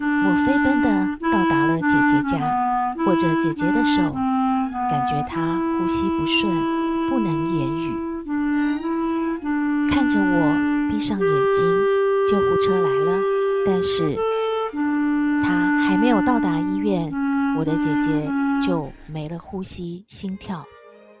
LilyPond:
\new Staff \with { instrumentName = "clarinet" } { \time 4/4 \tempo 4 = 102 d'2 e'4 d'8. cis'16 | b4 e'4 d'4 c'4 | b4 e'2.~ | e'2 d'4 e'4 |
d'2. g'4~ | g'1 | a'4 d'2.~ | d'4 cis'4 d'4 cis'4 | }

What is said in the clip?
我飞奔的到达了姐姐家，握着姐姐的手，感觉她呼吸不顺，不能言语，看着我闭上眼睛。救护车来了，但是他还没有到达医院，我的姐姐就没了呼吸、心跳。